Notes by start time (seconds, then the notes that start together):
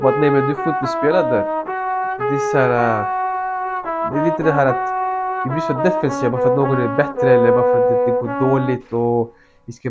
0.00 G#4
0.56 F#4
0.83 E4
1.10 D#4
1.66 F#4
2.19 G#4
2.75 F#4
3.84 E4
4.12 D#4
4.42 C#4
4.67 F#4
5.49 E4
5.76 D#4
6.07 C#4
6.33 B3
6.61 C#4
7.14 B3
8.24 C#4